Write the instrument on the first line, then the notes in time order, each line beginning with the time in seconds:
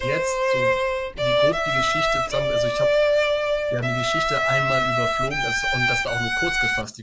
violin
0.00 C5
1.17 D5
1.53 E5
2.31 D5
3.81 E5
5.30 G5
6.07 F#5